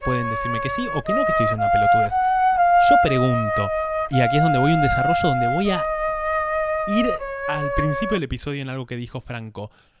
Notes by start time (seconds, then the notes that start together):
0.01 C#5
1.04 D#5
1.57 F5
2.09 F#5
2.57 F5
3.05 D#5
4.11 F5
5.64 D#5
7.18 C#5